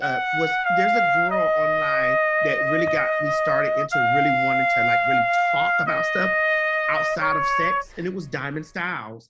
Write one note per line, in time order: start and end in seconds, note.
0.00 0.65 F#5
0.65 1.30 F5
1.30 3.91 D#5
3.91 5.86 F5
5.86 7.17 D#5
7.20 7.85 C#5